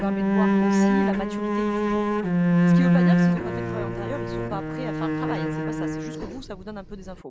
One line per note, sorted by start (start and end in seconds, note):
0.00 1.13 G3
1.15 2.23 G#3
2.23 3.37 F3
3.39 4.50 A#2
4.50 6.20 D#3